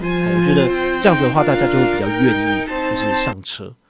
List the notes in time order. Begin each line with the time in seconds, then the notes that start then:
0.00 F3 F4 C5 G#5
0.67 C4 G5
1.00 D#4
1.34 D4 F4 A#4 F5
2.01 D#4 G5
2.67 C4 C5 A5